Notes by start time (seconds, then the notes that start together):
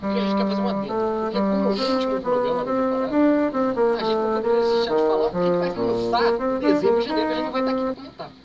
0.01 G3
0.87 A3
1.32 G3
1.76 C4
2.23 B3
2.65 C4
3.10 D4
3.52 C4
3.75 A#3
3.99 A3
4.42 A#3
4.87 D#3
5.32 F3
5.74 A#2
6.17 A#3
6.38 C4
6.61 D4
6.82 A#3
7.08 D#4
7.52 C4